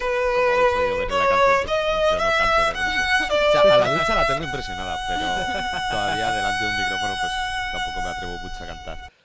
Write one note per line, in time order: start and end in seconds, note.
0.00 1.09 B4
1.09 1.64 C#5
1.67 2.18 D#5
2.18 2.73 E5
2.74 3.29 F#5
3.29 3.84 D5
3.84 4.39 E5
4.42 9.09 F#5